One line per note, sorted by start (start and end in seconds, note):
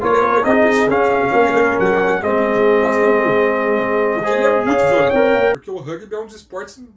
0.00 0.44 A#3
0.00 0.42 F4
0.00 0.44 A#4
0.00 0.44 C#5
0.42 0.88 C4
0.42 0.87 D#4
0.42 1.33 G#4
0.42 0.88 D#5
0.88 1.32 C#4
0.88 2.22 C#4
0.88 1.79 F5
1.32 1.77 A#3
1.32 2.22 A#4
1.79 2.22 F#3
1.79 2.22 F#5
2.22 4.66 G#3
2.22 4.22 C4
2.22 4.22 G#4
2.22 4.66 D#5
4.22 5.12 G#4
4.22 4.64 C5
4.64 5.12 C#4
4.64 5.53 C#5
4.64 5.09 F5
5.09 5.34 C4
5.09 5.55 A#4
5.09 5.54 G5
5.34 5.55 A#3